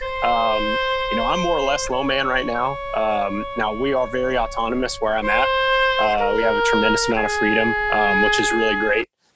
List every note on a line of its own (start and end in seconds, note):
0.00 1.90 C5
1.90 5.22 C#5
5.22 6.17 C5
6.19 7.14 A#4
7.15 9.04 G#4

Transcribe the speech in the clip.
Um, you know, I'm more or less low man right now. Um, now we are very autonomous where I'm at. Uh, we have a tremendous amount of freedom, um, which is really great.